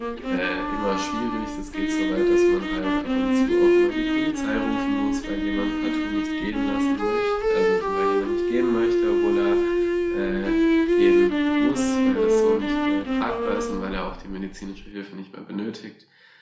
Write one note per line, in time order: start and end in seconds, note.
0.00 0.17 A#3
0.23 0.41 C4
0.41 1.72 D4
1.74 2.16 D#4
2.16 2.59 F4
2.61 2.82 D#4
2.82 3.04 D4
3.05 3.48 C4
3.48 3.90 F4
3.90 4.33 D#4
4.34 5.21 C#4
5.23 6.52 D#4
6.52 6.96 C#4
6.98 7.41 G#4
7.41 7.80 A4
7.80 8.24 G4
8.26 10.43 F4
10.45 10.87 E4
10.87 11.29 F4
11.29 11.73 D4
11.74 12.15 C4
12.15 12.58 A3
12.60 13.04 D4
13.06 13.26 C4
13.26 13.91 A#3